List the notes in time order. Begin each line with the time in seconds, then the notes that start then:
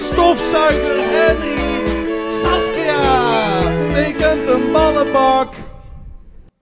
0.00 B3 D4 F#4 D5
0.36 E4 G#4
0.69 A3 F#4 A4
1.37 G#3 E4 B4
2.04 A3 A4 C#5
2.72 D3 F#4 B4
3.41 E3 E4 G#4
3.78 D4
4.10 A2 C#4 E4 A4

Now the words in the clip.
stofzuiger Henry. Saskia tekent een ballenbak.